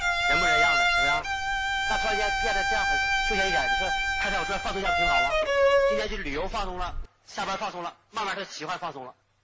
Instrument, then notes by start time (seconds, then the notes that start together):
violin
0.00 F5
1.24 G5
4.84 F5
5.29 D#5
5.45 C#5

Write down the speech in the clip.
人不人样的，有没有？他突然间变得这样很休闲一点，你说太太，我出来放松一下不挺好吗？今天去旅游放松了，下班放松了，慢慢的喜欢放松了，